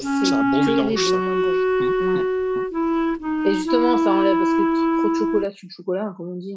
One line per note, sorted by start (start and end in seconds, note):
0.00 0.91 C#4
0.92 2.71 F#4
2.71 3.16 E4
3.19 3.64 D#4
3.64 5.45 E4